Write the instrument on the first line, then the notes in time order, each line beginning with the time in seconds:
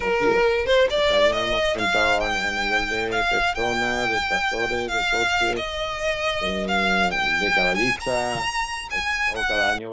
violin
0.00 A#4
0.65 C5
0.90 D5
1.32 D#5
1.78 F5
2.20 G5
3.11 F5
3.55 G5
4.88 F5
5.56 D#5
6.68 F5
7.11 G5
7.74 G#5
8.00 A#5
8.90 G#5
9.35 F#5